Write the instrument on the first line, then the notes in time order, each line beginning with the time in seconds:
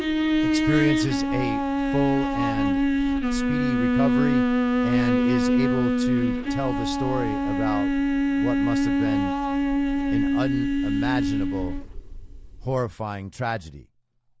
viola
0.00 D#4
1.09 C#4
3.21 B3
6.45 C#4